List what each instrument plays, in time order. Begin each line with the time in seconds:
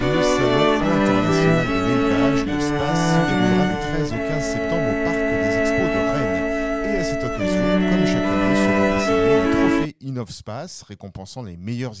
0.00 cello B3, viola D4, violin F#4 D5
0.39 cello A3
0.82 cello G3, violin B4 E5
1.22 cello E3, violin G4
1.65 cello A3, viola C#4, violin A4
2.46 cello D3, viola D4, violin F#5
2.87 cello E3
3.28 cello F#3
3.72 cello D3
4.10 cello A3, viola C#4, violin E5
7.39 cello F#3, viola D4, violin D5
7.80 violin E5
8.23 cello G3, violin B4
9.04 cello A3, viola C#4, violin A4
9.44 violin E4